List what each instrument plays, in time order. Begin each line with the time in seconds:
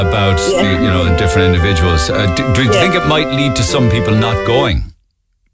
0.00 tuba G3, viola G4 B4, clarinet F5
0.52 tuba C4, viola C5, clarinet E5
1.03 tuba B3, viola A4, clarinet F5
1.32 tuba A3
1.55 tuba B3, viola G4 D5, clarinet G5
2.09 tuba C4, viola C5, clarinet E5
2.64 tuba B3, viola D5, clarinet F5
3.11 tuba C4, viola C5, clarinet E5
3.66 tuba F3, viola A4, clarinet D5
4.16 tuba G3, viola G4 B4
4.45 viola F4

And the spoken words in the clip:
about Yeah. the, you know different individuals. Uh, do, do you Yeah. think it might lead to some people not going?